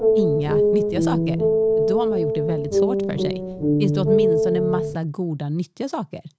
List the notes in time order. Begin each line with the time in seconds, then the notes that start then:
0.00 A3
0.48 G#3
0.93 E3
1.38 A3
2.71 G3
3.16 F#3
3.59 D3
4.04 A3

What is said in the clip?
inga nyttiga saker. Då har man gjort det väldigt svårt för sig. Finns det åtminstone en massa goda nyttiga saker,